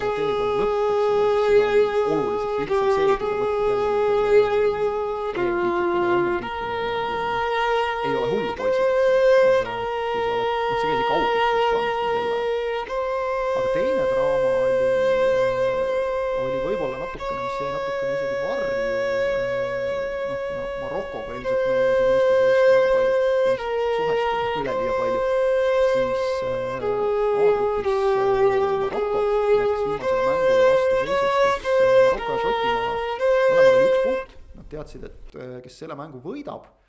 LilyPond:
\new Staff \with { instrumentName = "violin" } { \time 4/4 \tempo 4 = 56 gis'2~ gis'8 g'8 gis'4~ | gis'4 f'4 ais'2 | c''4 ais'2. | c''1 |
cis''1 | c''2 ais'4 c''4~ | c''4 gis'4 g'4 gis'4 | c''4 cis''8 c''8 ais'4 c''4 | }